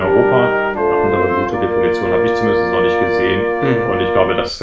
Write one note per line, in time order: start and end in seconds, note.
0.00 0.76 G3
0.00 0.36 D4
0.00 0.74 G4
0.00 0.75 A#4
0.36 0.73 D#4
0.73 1.49 A3
0.73 1.10 D4
0.73 4.49 F4
0.73 1.51 C5
1.13 1.51 C4
1.49 4.49 A#3
1.49 4.49 D5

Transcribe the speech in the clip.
Europa. Eine andere gute Definition habe ich zumindest noch nicht gesehen. Mhm. Und ich glaube, das